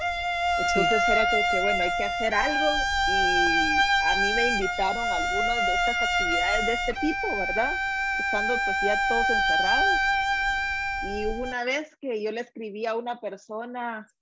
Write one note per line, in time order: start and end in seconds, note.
0.00 2.30 F5
2.30 4.61 G5
4.61 6.92 F5
6.94 11.54 G5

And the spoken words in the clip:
Entonces era como que, bueno, hay que hacer algo y a mí me invitaron a algunas de estas actividades de este tipo, ¿verdad? Estando pues ya todos encerrados. Y una vez que yo le escribí a una persona,